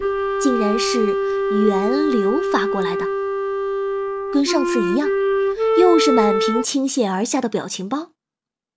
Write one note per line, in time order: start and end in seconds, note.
0.00 4.44 G4
4.45 5.01 F4
5.01 5.56 G4
5.56 6.65 A4